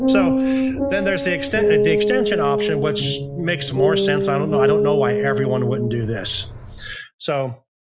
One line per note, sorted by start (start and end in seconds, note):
0.00 0.74 C4
0.78 1.52 C#4
1.55 2.99 G#3
2.99 3.73 C#3
3.75 4.47 G3
4.47 5.96 G#3